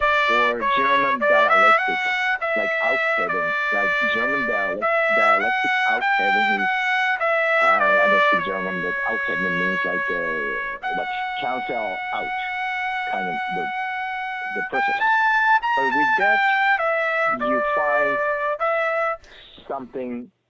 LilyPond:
\new Staff \with { instrumentName = "trumpet" } { \time 4/4 \tempo 4 = 100 d''4 cis''4 d''8 e''8 fis''4 | e''4. d''2~ d''8 | e''4 fis''4 g''4 fis''4 | e''4 d''4 cis''2~ |
cis''2 fis''2~ | fis''1~ | fis''8 g''8 a''4 ais''8 a''8 g''4 | e''4 d''2 e''4 | }